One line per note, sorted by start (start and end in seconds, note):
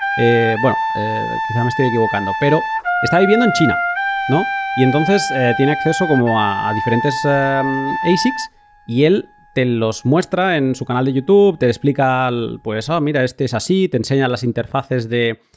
0.00 0.55 G5
0.55 2.81 A5
2.84 3.95 F5
3.95 6.22 G5
6.25 8.49 A5
8.49 13.00 G#5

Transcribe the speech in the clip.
eh, bueno, quizá me estoy equivocando, pero está viviendo en China, ¿no? Y entonces tiene acceso como a, diferentes ASICs y él te los muestra en su canal de YouTube, te explica, pues, oh, mira, este es así, te enseña las interfaces de,